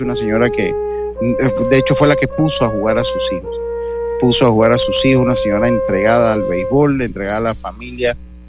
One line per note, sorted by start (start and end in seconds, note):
0.00 1.13 G#4
1.16 2.29 C5
2.29 2.84 C#5
2.84 3.41 C5
3.43 4.56 A#4
4.56 6.81 C5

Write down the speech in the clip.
una señora que eh, de hecho fue la que puso a jugar a sus hijos. Puso a jugar a sus hijos, una señora entregada al béisbol, entregada a la familia.